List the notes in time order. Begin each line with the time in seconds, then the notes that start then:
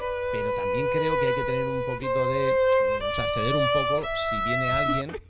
0.00 B4
2.01 C5
3.00 D5
4.02 E5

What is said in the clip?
Pero también creo que hay que tener un poquito de. O sea, ceder un poco si viene alguien,